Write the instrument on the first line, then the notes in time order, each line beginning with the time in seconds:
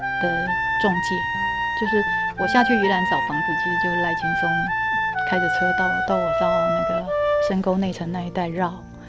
clarinet
0.00 G5
0.47 A5
0.92 A#5
1.85 A5
2.36 G5
2.82 A#5
3.30 A5
4.20 G5
4.67 A5
5.14 F#5
6.08 E5
7.06 D5